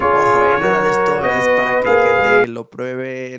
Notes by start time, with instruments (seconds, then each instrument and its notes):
0.00 tuba C#4, trombone F4, horn G#4, trumpet C#5
0.61 tuba F#3, trombone F#4, horn A#4
1.22 tuba B3, horn B4, trumpet D#5
1.84 tuba A#3, trombone G#4, trumpet F5
2.18 tuba G#3